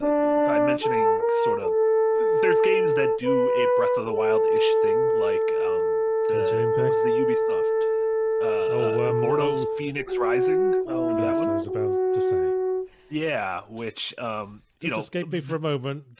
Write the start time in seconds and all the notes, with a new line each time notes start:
0.00 D4
0.81 A4
1.19 A#4
1.62 A4
3.23 B4
4.05 A4
9.95 G4
10.07 F#4
10.85 E4
11.67 F#4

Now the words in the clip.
by mentioning sort of there's games that do a Breath of the Wild ish thing, like um, the what was the Ubisoft. Uh, Oh, uh, um, Immortals oh. Fenyx Rising. Remember that yes, one? I was about to say. Yeah, which um, you Just know, escape me for a moment.